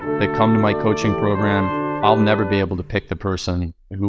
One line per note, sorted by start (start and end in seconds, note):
0.00 0.98 D3
0.00 1.34 A3
0.00 1.01 F#4
0.00 0.67 A4
0.69 1.34 D5
0.98 1.31 E3
0.98 1.34 G4
1.34 1.67 F#3
1.34 2.68 D4
1.34 1.68 A4
1.34 2.01 C5
1.68 2.01 D3
1.68 1.98 F#4
1.98 2.70 G3
1.98 2.65 G4
1.98 2.67 B4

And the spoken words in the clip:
that come to my coaching program, I'll never be able to pick the person who